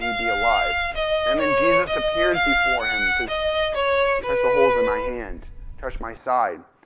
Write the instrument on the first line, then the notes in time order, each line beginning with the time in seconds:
violin
0.00 F5
0.95 D#5
1.39 C#5
1.87 D#5
2.34 F5
2.80 F#5
3.27 D#5
3.74 C#5
4.23 B4